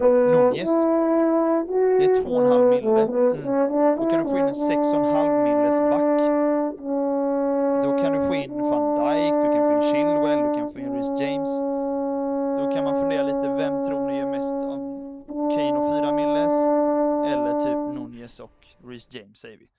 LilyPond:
\new Staff \with { instrumentName = "horn" } { \time 4/4 \tempo 4 = 106 b4 e'2 fis'4 | b4 a8 b8 cis'8 d'8 e'8 cis'8 | d'1 | cis'2. d'4~ |
d'2. cis'4~ | cis'1~ | cis'2. d'4~ | d'1 | }